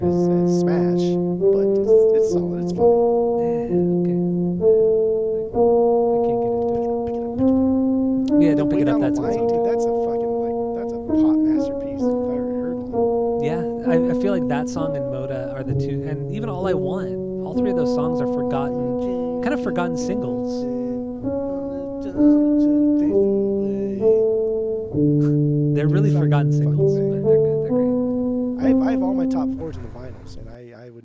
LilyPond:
\new Staff \with { instrumentName = "tuba" } { \time 4/4 \tempo 4 = 65 f4. g8 a8 f8 ais4 | f4 a4 ais2 | c'4 d'4 ais2 | dis'8 cis'8 b4 ais4 b4 |
cis'4 cis4 fis4 b4~ | b2. cis'4 | d'4 g4 a4 d4~ | d4 g8 a8 b4 c'4 | }